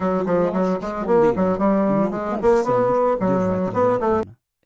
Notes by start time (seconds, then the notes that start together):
0.00 F#3
0.25 F3
0.52 F#3
0.81 G#3
1.06 A#3
1.36 F#3
1.58 G3
2.10 G#3
2.42 A#3
2.64 B3
3.20 F#3
3.73 B3
4.00 A3